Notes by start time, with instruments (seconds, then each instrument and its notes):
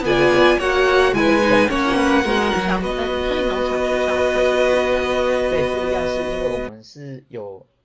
0.00 cello B3, viola F4, violin G#5
0.06 violin D5
0.58 cello A#3, viola F#4, violin C#5 F#5
1.12 cello G#3, viola E4, violin B4 G#5
1.41 viola D#4
1.67 cello A#3, viola C#4, violin C#5 F#5
1.96 violin B4
2.24 cello G#3, viola F#4, violin A#4
2.55 cello F#3
2.81 cello B3, violin B4 D#5